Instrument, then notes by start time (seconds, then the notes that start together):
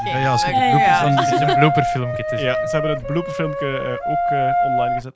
flute
0.00 G#5
0.51 G5
0.98 F5
1.99 D#5
3.02 C#5
4.00 F5